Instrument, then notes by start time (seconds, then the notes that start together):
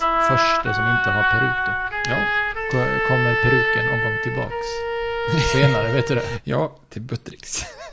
oboe
0.00 E4
0.64 F#4
1.91 G#4
2.54 A4
4.50 A#4